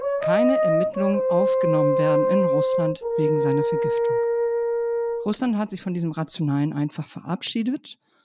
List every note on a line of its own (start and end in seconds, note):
0.00 0.21 C#5
0.21 0.91 D#5
0.93 1.13 C#5
1.13 2.99 C5
3.01 5.34 A#4